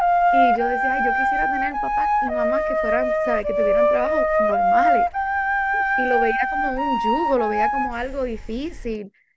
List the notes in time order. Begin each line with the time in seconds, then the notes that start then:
0.00 F5
0.58 G5
1.71 G#5
2.28 D#5
3.43 D5
3.95 D#5
4.52 F5
5.12 G5
6.76 A#5
7.37 G#5